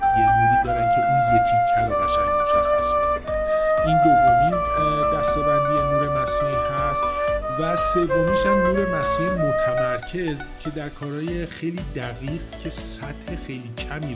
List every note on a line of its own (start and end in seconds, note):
0.00 0.65 G5
0.66 1.89 F5
1.89 3.18 D5
3.24 3.86 D#5
3.86 4.50 F5
4.50 7.40 D5
7.40 8.04 D#5
8.08 8.73 C5
8.73 9.36 C#5
9.36 10.01 D#5